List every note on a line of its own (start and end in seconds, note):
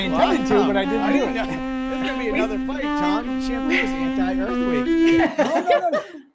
0.02 0.82 C4
0.82 1.22 C#4
1.22 2.81 C4
2.81 3.22 D4
3.25 4.46 C4
4.46 4.86 B3
4.86 5.26 E4